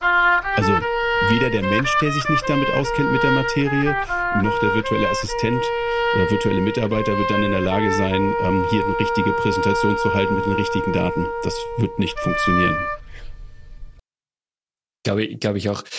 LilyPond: \new Staff \with { instrumentName = "oboe" } { \time 4/4 \tempo 4 = 148 f'4 g'8 a'8 ais'2 | c''8 d''8 dis''8 d''8 c''4 ais'4~ | ais'4 gis'8 g'8 f'4 ais'4 | c''4 ais'2.~ |
ais'4 c''2 a'4 | ais'1~ | ais'1~ | ais'2 d''2 | }